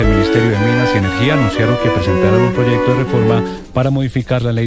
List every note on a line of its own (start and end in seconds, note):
0.00 0.52 C#4
0.00 0.50 E4
0.00 0.51 A4
0.00 0.25 E5
0.25 0.50 F#5
0.50 1.03 B3
0.50 1.01 D4
0.50 1.01 B4
0.50 1.01 G5
1.01 1.53 A#3
1.01 1.51 C#4
1.01 1.51 C#5
1.01 1.27 F#5
1.29 1.54 E5
1.51 2.03 B3
1.51 1.76 D4
1.51 1.79 F#4
1.51 2.04 D5
1.79 2.03 E4
1.79 2.29 B4
2.03 2.54 F#3
2.03 2.53 F#4
2.03 2.53 C#5
2.29 2.52 A#4
2.52 3.05 B3
2.52 3.04 D4
2.52 3.54 F#4
2.52 3.04 B4
3.04 3.55 F#3
3.04 3.55 C#4
3.04 3.58 A4